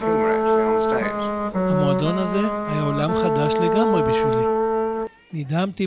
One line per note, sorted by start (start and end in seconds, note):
0.00 0.99 A3
0.99 1.50 G#3
1.53 2.03 F#3
2.03 3.05 G#3
3.06 5.07 A3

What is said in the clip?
humor actually on stage. המועדון הזה היה עולם חדש לגמרי בשבילי. נדהמתי